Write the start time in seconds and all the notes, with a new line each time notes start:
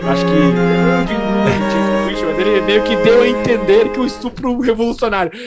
0.00 F3 C#4 G#4 C#5
0.55 C4 F5
1.05 G3 A#3 A#4 D#5
1.59 D#4 C#5
2.12 G#3 G#4 C5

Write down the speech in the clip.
Acho que, eu, eu vi, não lembro direito no tweet, mas ele meio que deu a entender que o estupro revolucionário.